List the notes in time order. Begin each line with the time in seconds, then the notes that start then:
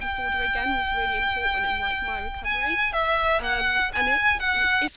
0.00 G5
2.43 G#5
2.92 E5
3.42 F#5
3.93 G#5
4.39 F#5